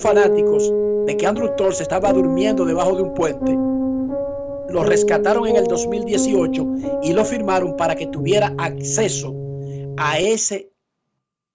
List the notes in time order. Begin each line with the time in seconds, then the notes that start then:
0.02 G#3
1.34 C#4
2.05 C4
2.73 C#4
3.40 C4
4.08 C#4
4.79 G#3
5.46 A#3
6.13 C4
6.82 C#4
8.16 C#3